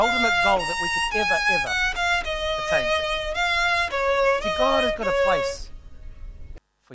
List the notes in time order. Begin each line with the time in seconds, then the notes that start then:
0.00 F5
0.59 A#5
1.11 G#5
1.66 F#5
1.95 F5
2.24 D#5
3.34 F5
3.90 C#5
4.41 D#5
5.02 C#5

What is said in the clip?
ultimate goal that we could ever, ever attain to. See, God has got a place for